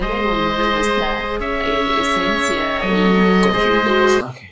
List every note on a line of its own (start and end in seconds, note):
0.00 1.39 G#3
0.00 2.83 G#4
0.00 1.40 C5
0.00 1.40 D#5
1.39 2.80 C#4
1.39 3.51 C#5
1.39 2.80 E5
2.80 3.52 F#3
2.80 3.52 A4
2.80 4.21 D#5
3.52 4.21 G#3
3.52 3.86 G#4
3.52 4.21 C5
3.86 4.21 F#4